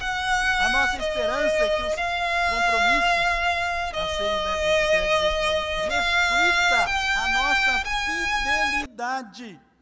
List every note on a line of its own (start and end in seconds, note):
0.00 0.98 F#5
0.99 1.96 D#5
1.96 3.93 F5
3.93 5.90 D#5
5.90 6.86 F5
6.86 7.84 G5
7.84 8.83 G#5